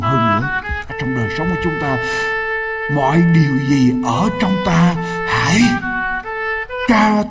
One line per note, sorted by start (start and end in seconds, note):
0.01 0.41 E4
0.41 0.62 F#4
0.62 0.83 G#4
0.89 4.12 A4
4.12 4.95 B4
4.95 5.58 A4
5.59 5.81 G4
5.81 6.23 F#4
6.23 6.65 A4
6.69 6.88 B4
6.88 7.08 C#5